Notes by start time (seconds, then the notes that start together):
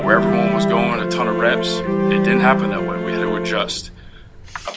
0.00 E3 G3 G4 E5
0.93 F3 A3 F4 C5
1.84 E3 G3 G4
2.73 F3 A3 F4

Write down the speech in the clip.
where everyone was going a ton of reps. It didn't happen that way. We had to adjust. I